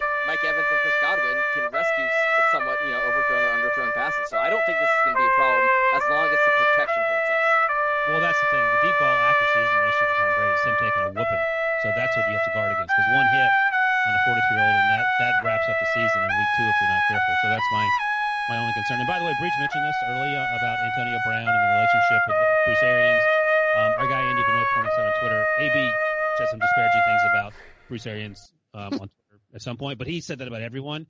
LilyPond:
\new Staff \with { instrumentName = "trumpet" } { \time 4/4 \tempo 4 = 70 d''2 e''4 d''4~ | d''4 e''4 c''4 d''4 | e''4 d''2.~ | d''4 e''2 g''4 |
fis''4 g''8 fis''8 e''4 gis''4 | fis''8 b''8 gis''2 fis''4~ | fis''4 f''4 dis''2 | cis''4 dis''2 f''4 | }